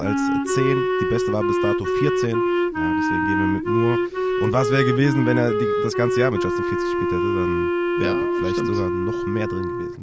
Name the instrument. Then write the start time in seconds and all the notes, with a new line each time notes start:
clarinet
0.00 C#4
0.44 F#4
1.37 F4
1.81 F#4
2.30 F4
2.71 D#4
3.62 F4
4.11 F#4
4.52 G#4
5.00 D#4
5.45 G#4
5.90 F#4
6.32 F4